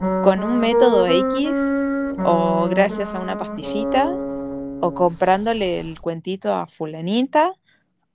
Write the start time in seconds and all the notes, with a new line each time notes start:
0.00 F#3
0.35 G#3
0.69 A#3
1.05 C4
1.41 C#4
2.17 F#3
2.88 G#3
3.60 C#3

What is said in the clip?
con un método X o gracias a una pastillita o comprándole el cuentito a fulanita,